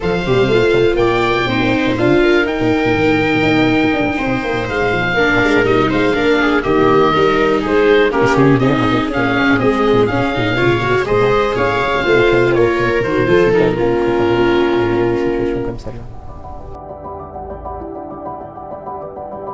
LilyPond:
<<
  \new Staff \with { instrumentName = "oboe" } { \time 4/4 \tempo 4 = 122 f''2 g''2 | f''4 g''2.~ | g''4. f''2 dis''8 | f''4. dis''2 c''8~ |
c''8 ais'8 gis'8 dis''4 f''4 dis''8~ | dis''8 f''2 dis''4 f''8~ | f''4. cis''4 c''4 ais'8~ | ais'1 | }
  \new Staff \with { instrumentName = "viola" } { \time 4/4 c''2 d''4 c''4~ | c''8 ais'2.~ ais'8~ | ais'8 c''2 ais'4. | c''8 ais'8 gis'8 g'4 ais'4 gis'8~ |
gis'8 g'4 gis'2~ gis'8~ | gis'4. cis''4 c''4 cis''8~ | cis''8 c''4 ais'4. a'4 | f'1 | }
  \new Staff \with { instrumentName = "viola" } { \time 4/4 a'8 g'8 f'2 dis'4 | f'4 dis'2.~ | dis'2~ dis'8 d'4 dis'8~ | dis'8 d'4 ais4 dis'4.~ |
dis'8 cis'4 dis'4 cis'4 gis8~ | gis8 cis'8 dis'8 f'8 fis'8 gis'4.~ | gis'8 f'2 fis'8 f'8 dis'8 | cis'1 | }
  \new Staff \with { instrumentName = "tuba" } { \time 4/4 f8 g8 a4 ais4 c'4 | d'4 dis'4 dis4 dis'4 | d'8 c'8 ais8 gis8 f8 ais8 gis8 g8 | gis8 ais4 dis4 g4 gis8~ |
gis8 ais4 c'4 cis'4 c'8~ | c'8 cis'4 cis4 gis4 cis'8~ | cis'8 a4 ais4 dis8 f4 | ais1 | }
>>